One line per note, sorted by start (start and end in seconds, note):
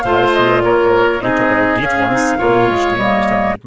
0.00 0.63 A3
0.00 1.20 F4
0.00 0.62 C5
0.00 0.29 F5
0.32 0.62 D#5
0.63 1.20 A#3
0.63 1.22 A#4
0.63 1.21 C#5
1.20 1.79 C4
1.20 1.79 D#4
1.20 2.38 G#4
1.20 1.80 D#5
1.80 2.07 C#4
1.80 2.10 C#4
1.80 2.97 F5
2.07 2.36 C4
2.07 2.37 D#4
2.37 2.69 A#3
2.37 2.96 F4
2.37 3.55 C#5
2.69 2.97 G#3
2.97 3.56 G3
2.97 3.56 A#3
2.97 3.56 D#5